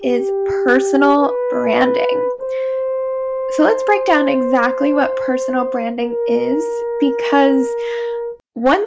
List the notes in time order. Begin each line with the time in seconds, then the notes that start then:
0.00 G4
1.17 B4
2.38 C5
5.99 A#4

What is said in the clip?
is personal branding. So let's break down exactly what personal branding is because one